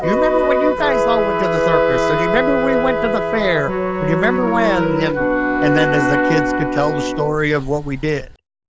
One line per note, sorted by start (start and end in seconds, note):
0.00 0.73 B3
0.00 0.74 F#4
0.00 4.41 B4
0.00 0.73 D#5
0.76 3.66 E3
0.76 3.68 G#4
0.76 3.68 E5
3.66 5.12 F#3
3.66 4.40 F#4
3.66 4.78 C#5
4.40 5.13 E4
4.40 5.14 A#4
4.80 7.36 B4
5.14 7.35 B2
5.14 7.35 D4
5.14 7.33 F#4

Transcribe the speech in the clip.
You remember when you guys all went to the circus? Or do you remember we went to the fair? Or do you remember when? And, and then as the kids could tell the story of what we did.